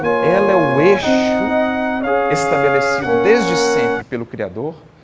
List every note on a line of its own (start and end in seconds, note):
0.00 1.00 A#3
0.00 1.01 F4
0.00 1.02 C#5
0.00 1.02 G#5
1.01 2.04 C4
1.01 2.01 D#4
1.01 2.00 D#5
1.01 2.02 F#5
2.00 3.04 C#4
2.00 3.03 G#4
2.00 3.00 C#5
2.00 3.01 F5
3.01 4.01 A#3
3.01 4.01 C#4
3.01 4.01 A#4
3.01 4.01 F#5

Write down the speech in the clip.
ela é o eixo estabelecido desde sempre pelo Criador,